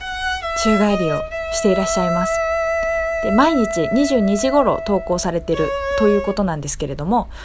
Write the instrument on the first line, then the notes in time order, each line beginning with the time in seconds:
violin
0.00 F#5
0.42 E5
0.88 D#5
1.30 E5
5.52 C#5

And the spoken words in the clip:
宙返りをしていらっしゃいます。で毎日22時頃投稿されてるということなんですけれども、